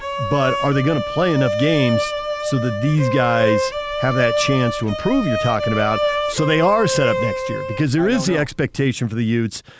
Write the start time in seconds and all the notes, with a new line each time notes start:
0.00 C#5
0.72 D5
2.98 C5
3.71 D5
4.88 D#5
5.59 D5
6.35 C5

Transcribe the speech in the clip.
But are they going to play enough games so that these guys have that chance to improve you're talking about so they are set up next year because there I is the know. expectation for the Utes